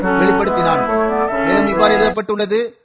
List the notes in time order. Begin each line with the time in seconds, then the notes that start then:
0.00 F#3 C#4 F#4 A4
0.42 G#3 B3 E4 B4
0.85 A3 C#5
1.08 B3 D5
1.26 C#3 C#4 A4 E5
1.49 D3
1.69 E3 B3
1.75 G#4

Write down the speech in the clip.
வெளிப்படுத்தினான். மேலும் இவ்வாறு எழுதப்பட்டுள்ளது